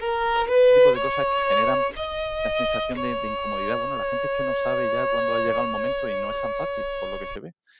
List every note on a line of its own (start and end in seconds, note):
0.00 0.47 A#4
0.47 0.94 B4
0.94 1.93 C#5
1.96 2.94 D#5
2.95 7.36 C#5